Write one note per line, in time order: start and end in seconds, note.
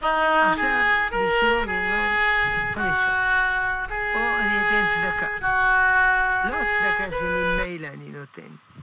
0.01 0.56 D#4
0.56 1.11 G#4
1.11 1.66 A#4
1.66 2.77 G#4
2.77 3.88 F#4
3.89 5.41 G#4
5.41 6.51 F#4
6.51 7.06 G#4
7.11 7.66 B4